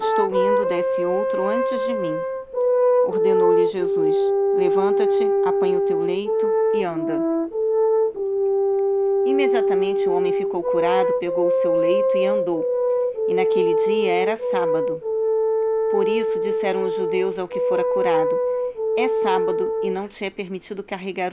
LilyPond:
\new Staff \with { instrumentName = "horn" } { \time 4/4 \tempo 4 = 96 a'8 b'8 c''2. | b'4 a'4 g'2~ | g'2 a'4 e'4 | a'4 g'2.~ |
g'4 b'4 c''2 | b'4 a'2 b'4 | a'1 | b'2 a'2 | }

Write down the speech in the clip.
estou indo, desce outro antes de mim. Ordenou-lhe Jesus: Levanta-te, apanha o teu leito e anda. Imediatamente o homem ficou curado, pegou o seu leito e andou. E naquele dia era sábado. Por isso disseram os judeus ao que fora curado: É sábado e não te é permitido carregar